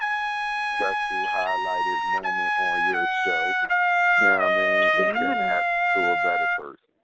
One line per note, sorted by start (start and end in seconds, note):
0.00 1.46 G#5
1.46 2.19 A#5
2.23 2.93 G#5
2.93 3.67 F#5
3.69 4.39 F5
4.39 5.12 D#5
5.14 6.61 F5